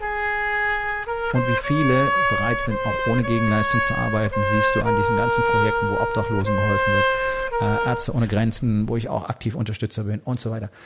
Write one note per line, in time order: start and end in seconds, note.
0.00 1.06 G#4
1.06 1.33 A#4
1.34 1.61 C5
1.62 2.69 C#5
2.69 3.22 C5
3.22 4.29 C#5
4.31 4.84 C5
4.84 6.45 A#4
6.45 7.51 C5
7.51 8.04 A#4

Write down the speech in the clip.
und wie viele bereit sind, auch ohne Gegenleistung zu arbeiten, siehst du an diesen ganzen Projekten, wo Obdachlosen geholfen wird, äh, Ärzte ohne Grenzen, wo ich auch aktiv Unterstützer bin und so weiter.